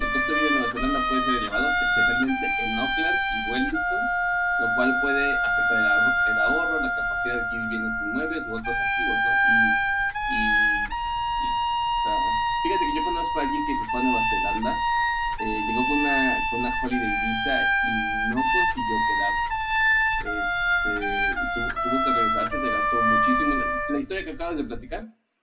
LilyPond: \new Staff \with { instrumentName = "oboe" } { \time 4/4 \tempo 4 = 80 d''4 dis''4 f''4 g''4~ | g''4 f''2.~ | f''2.~ f''8 g''8~ | g''4. gis''4 ais''4.~ |
ais''2~ ais''8 a''4 ais''8~ | ais''8 a''2 g''4.~ | g''8 a''8 ais''4 a''4 f''4 | g''8 f''8 e''4 d''2 | }